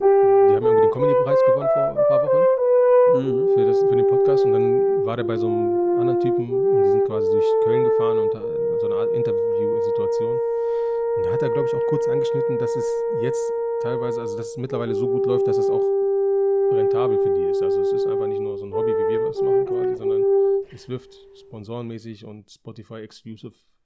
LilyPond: \new Staff \with { instrumentName = "horn" } { \time 4/4 \tempo 4 = 93 g'4 a'8 b'8 c''8 e''8 d''8 c''8 | b'4 g'2. | f'2 g'4 a'4~ | a'4 ais'2.~ |
ais'1~ | ais'2~ ais'8. gis'16 g'4~ | g'1~ | g'4 a'4 g'8 fis'8 g'4 | }